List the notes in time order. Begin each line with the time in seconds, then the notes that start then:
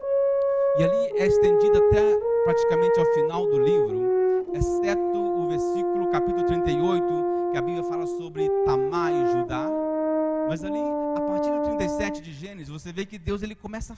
0.00 C#5
1.10 G#4
2.21 A#4
3.33 G#4
3.88 F#4
4.46 F4
8.35 G4
8.90 F4
9.46 D#4
10.58 D4